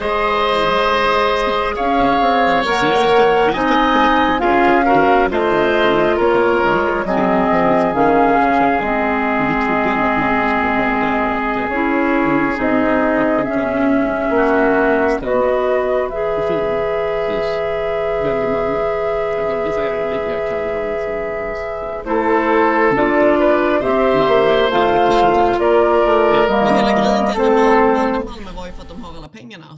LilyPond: <<
  \new Staff \with { instrumentName = "flute" } { \time 4/4 \tempo 4 = 68 dis''2 f''4 fis''4 | gis''4 f''4 dis''4 cis''4 | dis''4 f''4 dis''2~ | dis''4~ dis''16 cis''4 dis''4 e''8.~ |
e''4~ e''16 dis''4 e''4.~ e''16~ | e''1~ | e''4 c''4 d''4 e''4 | f''4 d''4 dis''4 c''4 | }
  \new Staff \with { instrumentName = "oboe" } { \time 4/4 c''2 cis''2 | dis''4 gis'8 ais'8 c''4 ais'4 | gis'1~ | gis'1~ |
gis'16 fis'4 b'2~ b'8.~ | b'1~ | b'4 a'4. b'8 c''4~ | c''4 ais'2 a'4 | }
  \new Staff \with { instrumentName = "clarinet" } { \time 4/4 gis'2. ais'4 | dis'4 f'8 fis'8 f'2 | c'4 cis'4 c'2~ | c'4~ c'16 e'4 dis'4 cis'8.~ |
cis'4~ cis'16 fis'4 gis'4.~ gis'16~ | gis'1~ | gis'4 e'4 f'4 g'4 | f'2 ais4 c'4 | }
  \new Staff \with { instrumentName = "bassoon" } { \time 4/4 gis2 cis'8 c'8 ais4 | c'4 cis'4 a4 ais8 gis8 | fis8 f8 dis8 cis8 gis2~ | gis4~ gis16 cis'4 c'4 cis'8.~ |
cis'16 ais4 b4 e4.~ e16~ | e1~ | e4 a4 d'4 c'8 ais8 | a4 ais8 a8 g4 a4 | }
>>